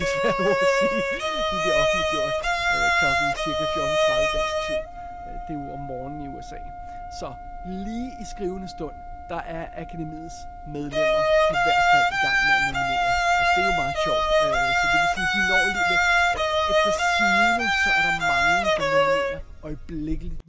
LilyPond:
\new Staff \with { instrumentName = "violin" } { \time 4/4 \tempo 4 = 99 cis''2 dis''2 | f''4. dis''2~ dis''8 | f''1~ | f''1~ |
f''2 dis''4 f''4 | g''4 f''2 dis''4 | f''4 fis''4 f''4 dis''4 | f''4 g''4 f''8. dis''16 cis''4 | }